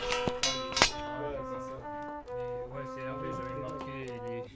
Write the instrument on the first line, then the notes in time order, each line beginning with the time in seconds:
trombone
0.00 B3
0.42 C4
0.90 D4
1.34 C4
1.82 D4
2.25 B3
2.72 C4
4.04 B3